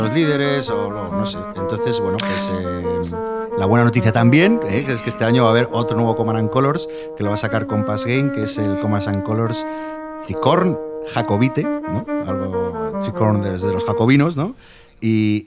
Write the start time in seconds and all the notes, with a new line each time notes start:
0.01 D#4
0.20 C#4
0.42 C4
0.66 A#3
0.88 G#3
1.09 G3
1.32 G#3
1.54 E3
1.75 A#3
2.18 G3
2.62 C4
2.81 A#3
3.11 A3
3.49 A#3
3.95 F#3
4.15 F3
4.38 D#3
4.82 G#3
5.25 A#3
5.67 D#3
7.22 D#4
7.45 C#4
7.67 C4
8.11 C#4
8.54 D4
9.43 D#4
10.30 D#3
11.15 D#4
11.62 D4
11.81 D#4
12.06 D4
12.26 C4
12.51 A#3
12.71 A3
12.91 G3
13.12 F3
13.60 A#3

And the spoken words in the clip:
a los líderes o luego, no sé. Entonces, bueno, pues eh, la buena noticia también eh, es que este año va a haber otro nuevo Command and Colors que lo va a sacar Compass Game, que es el Command and Colors Tricorn Jacobite, ¿no? Algo Tricorn desde los jacobinos, ¿no? Y,